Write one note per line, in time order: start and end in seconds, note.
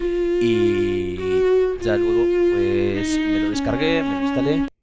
0.00 1.17 F4
1.18 1.76 F#4
1.80 2.94 F4
2.94 3.52 D#4
3.52 4.68 C#4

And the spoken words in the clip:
y ya luego, pues me lo descargué, me lo instalé,